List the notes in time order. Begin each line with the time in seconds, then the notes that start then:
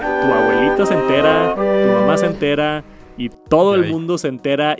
0.00 B3 D4 G4 G5
0.77 C4 D#4 D#5
1.18 F4 A4
1.55 G3 G4 B4 D5